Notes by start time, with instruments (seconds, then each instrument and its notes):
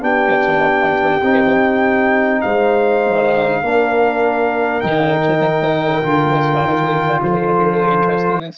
0.00 tuba B3, trombone D4, horn G4, trumpet G5
1.22 tuba C4, trombone D#4
2.41 tuba G#3, horn C5, trumpet F5
3.62 tuba A#3, trombone D4, horn A#4
4.80 tuba D#3, trombone D#4, trumpet G5
6.02 tuba D3, trombone F4
6.60 tuba D#3
7.22 tuba F3, horn A4, trumpet C5